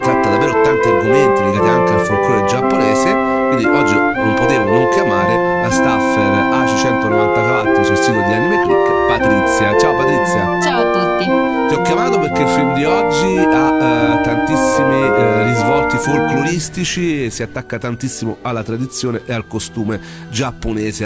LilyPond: <<
  \new Staff \with { instrumentName = "trumpet" } { \time 4/4 \tempo 4 = 116 c''2. d''4~ | d''4 e''2 f''4 | g''4 a''2 g''4~ | g''4.~ g''16 f''4 g''4 a''16~ |
a''8. ais''4 g''4 a''4~ a''16~ | a''8. g''2 f''4~ f''16~ | f''4.~ f''16 g''2~ g''16~ | g''4 f''2 g''4 | }
  \new Staff \with { instrumentName = "saxophone" } { \time 4/4 g'4 a'8 b'8 c''2 | b'4 c''2 a'4 | c''1~ | c''1~ |
c''8. d''4 c''2~ c''16~ | c''16 d''16 e''16 d''4 c''8 ais'4 g'8 a'16~ | a'8. ais'2.~ ais'16 | c''2 ais'2 | }
  \new Staff \with { instrumentName = "saxophone" } { \time 4/4 e'4. f'8 g'4 a'4 | g'2. f'4 | e'4 f'2 e'4~ | e'4.~ e'16 gis'4 g'4 f'16~ |
f'4.~ f'16 e'4 f'4~ f'16~ | f'4.~ f'16 e'4 f'4 c'16~ | c'8. d'4 dis'2~ dis'16~ | dis'2 d'4 ais4 | }
  \new Staff \with { instrumentName = "tuba" } { \time 4/4 c'8 b8 a4 g4 f4 | g4 c'2 d'4 | c'8 ais8 a8 g8 f4 c'4~ | c'4.~ c'16 f'4 e'4 f'16~ |
f'8. g'4 c'8 ais8 a8 g8 f16~ | f8. ais4 c'4 f4~ f16~ | f8. ais4 dis'4~ dis'16 d'4 | c'8 ais8 gis4 ais4 dis4 | }
>>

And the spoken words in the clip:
tratta davvero tanti argomenti legati anche al folklore giapponese, quindi oggi non potevo non chiamare la staffer AC194 sul sito di Anime Click, Patrizia. Ciao Patrizia. Ciao a tutti. Ti ho chiamato perché il film di oggi ha eh, tantissimi eh, risvolti folcloristici e si attacca tantissimo alla tradizione e al costume giapponese,